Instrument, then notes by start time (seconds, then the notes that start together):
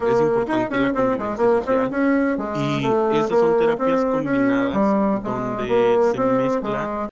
bassoon
0.00 A#3
0.47 D#4
0.70 C#4
0.94 C4
1.18 G#3
1.37 A#3
1.66 C4
1.90 C#4
2.37 G#3
2.81 A3
3.30 A#3
3.78 C4
4.23 C#4
4.72 G3
5.23 G#3
5.68 A#3
6.15 C4
6.62 G#3